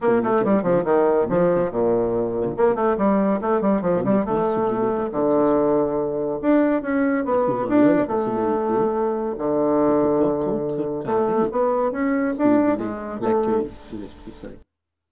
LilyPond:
\new Staff \with { instrumentName = "bassoon" } { \time 4/4 \tempo 4 = 141 ais8 a8 g8 f8 dis4 f4 | ais,2 ais8 a8 g4 | a8 g8 f8 g8 a2 | d2. d'4 |
cis'4 b4 d'4 a4~ | a2 d2~ | d2 a4 b4 | cis'4 d'4 gis4 a4 | }